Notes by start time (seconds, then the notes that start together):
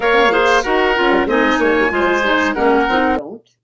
0.00 A#3 A#4 C#5 F5
0.30 G#4 C5
0.62 D#4 F#4 A#4 F#5
0.94 C#4 F4
1.27 C4 D#4 D#5 G#5
1.58 A#3 C#5
1.89 G#3 F4 C5
2.23 D#4
2.53 A#3 C#4 A#4 F#5
2.88 C4 D#4